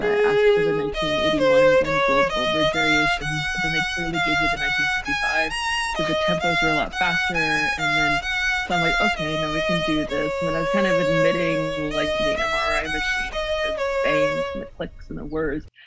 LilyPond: \new Staff \with { instrumentName = "violin" } { \time 4/4 \tempo 4 = 131 gis'2 dis''4 c''4 | cis''4 dis''4 f''4 fis''4~ | fis''4 f''4 fis''4 gis''4 | ais''4 dis''4 f''4 fis''4 |
gis''4 f''4 fis''4 f''4 | dis''2 cis''2~ | cis''2 dis''4 e''4 | fis''4 dis''4 cis''2 | }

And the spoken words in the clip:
I asked for the 1981 Glenn Gould Goldberg variations, but then they clearly gave me the 1955 because the tempos were a lot faster. And then so I'm like, okay, no, we can do this. And then I was kind of admitting like the MRI machine, the bangs and the clicks and the whirs